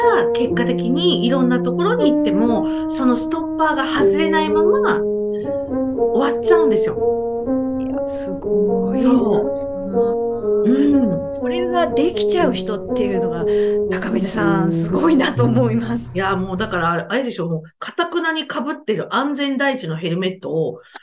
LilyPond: \new Staff \with { instrumentName = "tuba" } { \time 4/4 \tempo 4 = 121 ais4 f2. | d'4 dis'2. | g4 gis2 cis'8 c'8 | ais4 a4 ais4 c'4 |
cis'4 gis8 ais8 c'8 gis8 cis'4 | ais4 gis4 cis'4 b4 | ais8 gis8 fis4 b8 ais8 gis4 | fis4 e4 fis4 b,4 | }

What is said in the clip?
ら、結果的にいろんなところに行っても、そのストッパーが外れないまま、終わっちゃうんですよ。いや、すごい。そう。うん。それができちゃう人っていうのが、高水さん、すごいなと思います。いや、もうだから、あれでしょう、もう、かたくなに被ってる安全第一のヘルメットを、